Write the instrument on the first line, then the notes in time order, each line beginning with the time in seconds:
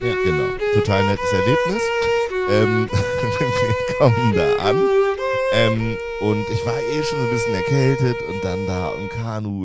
violin
0.00 F#4
0.59 G#4
0.86 A#4
1.16 B4
1.71 A#4
2.29 F#4
2.88 B4
4.06 A#4
4.32 G#4
4.62 G4
5.18 C5
5.78 A#4